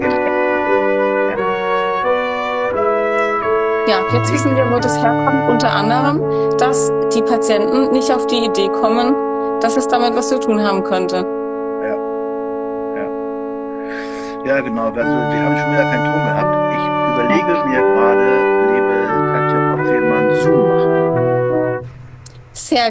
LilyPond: <<
  \new Staff \with { instrumentName = "trumpet" } { \time 4/4 \tempo 4 = 88 b'2 cis''4 d''4 | e''4 cis''2 fis''4~ | fis''4 e''2.~ | e''1~ |
e''1~ | e''2 fis''2 | d''2 b'2 | a'4 b'4 g'4 fis'4 | }
  \new Staff \with { instrumentName = "horn" } { \time 4/4 fis'4 b'4 ais'4 b'4~ | b'4 a'2.~ | a'1~ | a'1~ |
a'1~ | a'1~ | a'2 g'2 | fis'2~ fis'8 e'4 dis'8 | }
  \new Staff \with { instrumentName = "trombone" } { \time 4/4 d'2 fis'2 | e'2. d'4~ | d'4 cis'2.~ | cis'1~ |
cis'1~ | cis'2 d'2~ | d'1~ | d'4 b2. | }
  \new Staff \with { instrumentName = "tuba" } { \time 4/4 b4 g4 fis4 b4 | gis4 a4 a,4 d4~ | d4 a2.~ | a1~ |
a1~ | a2 d2 | fis2 g2 | d4 dis4 e4 b,4 | }
>>